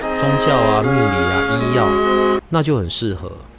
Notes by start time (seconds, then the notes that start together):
0.00 C4 D#4 G#4 D#5
0.83 C#4 F5
1.59 G#3 F#4 D#5
2.02 C4